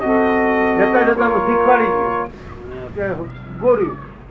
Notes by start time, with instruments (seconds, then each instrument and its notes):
0.00 tuba C4, trombone F#4, saxophone A4, trumpet D#5
1.14 tuba A#3, trombone F4, saxophone A#4, trumpet C#5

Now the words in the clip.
જતા જતા શીખવાડી ગયું. ગોર્યું